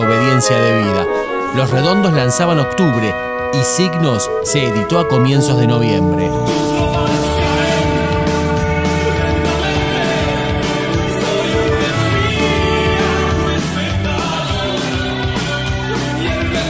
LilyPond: <<
  \new Staff \with { instrumentName = "trumpet" } { \time 4/4 \tempo 4 = 141 e''4 dis''4 cis''2 | fis''4 dis''2.~ | dis''2~ dis''8 e''4 cis''8~ | cis''8 fis''2.~ fis''8~ |
fis''1~ | fis''1~ | fis''2. e''8 d''8 | e''4 d''2. | }
  \new Staff \with { instrumentName = "horn" } { \time 4/4 cis''4 c''4 gis'4 fis'8 gis'8 | ais'4 b'2.~ | b'2.~ b'8 a'8~ | a'1~ |
a'1~ | a'1~ | a'1~ | a'8 g'8 fis'2. | }
  \new Staff \with { instrumentName = "trombone" } { \time 4/4 gis'2 e'8 dis'8 cis'4 | fis'1~ | fis'2~ fis'8 e'4.~ | e'8 d'2.~ d'8~ |
d'1~ | d'1~ | d'1 | cis'4 a2. | }
  \new Staff \with { instrumentName = "tuba" } { \time 4/4 cis'4 gis4 cis'8 b8 ais8 gis8 | fis4 b2.~ | b2 a8 gis4 a8~ | a8 d2.~ d8~ |
d1~ | d1~ | d4. e8 fis8 g8 a4 | a,4 d2. | }
>>